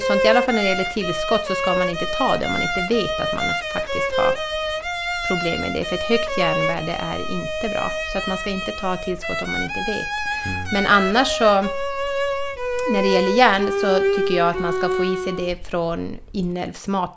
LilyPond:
\new Staff \with { instrumentName = "violin" } { \time 4/4 \tempo 4 = 124 c''4 f''4 dis''4 cis''4 | dis''4 f''4 dis''4 f''8 dis''8 | cis''8 c''8 dis''4 f''2 | dis''4 cis''4 dis''2~ |
dis''2. e''8 fis''8 | gis''2 fis''8 e''8 dis''4 | cis''2 b'2 | g'2 fis'2 | }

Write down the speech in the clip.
sånt, i alla fall när det gäller tillskott så ska man inte ta det om man inte vet att man faktiskt har problem med det. För ett högt järnvärde är inte bra. Så att man ska inte ta tillskott om man inte vet. Mm. Men annars så när det gäller järn så tycker jag att man ska få i sig det från inälvsmat